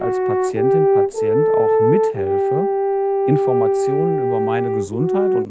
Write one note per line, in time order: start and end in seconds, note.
0.00 0.54 F#4
0.55 1.09 G4
1.14 2.15 A4
2.15 4.88 G4
4.91 5.45 F#4